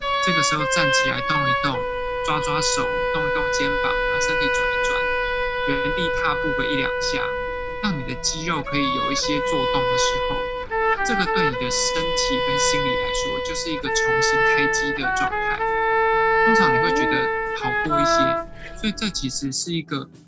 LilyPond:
\new Staff \with { instrumentName = "oboe" } { \time 4/4 \tempo 4 = 104 cis''4 c''4 cis''4 b'4~ | b'1~ | b'1~ | b'2. cis''4 |
b'2~ b'8 a'8 g'8 a'8 | b'1 | a'2 fis'8 gis'8 a'4~ | a'2~ a'8 gis'8 e'4 | }